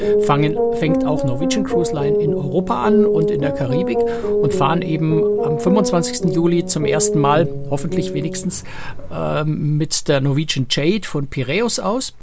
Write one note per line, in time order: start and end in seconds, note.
0.00 0.55 G#3
0.55 0.84 A#3
0.86 1.14 C4
1.14 1.39 C#4
1.39 1.67 C4
1.70 1.98 A#3
1.98 2.24 G#3
2.24 2.81 F#3
2.81 3.38 G#3
3.41 3.68 C#4
3.68 3.93 B3
3.93 4.21 A#3
4.22 4.50 G#3
4.50 5.07 F#3
5.09 5.37 G#3
5.37 5.64 A#3
5.64 6.20 B3
6.20 6.76 F#3
6.80 7.34 G#3
7.34 7.89 C#3
7.89 8.46 F#3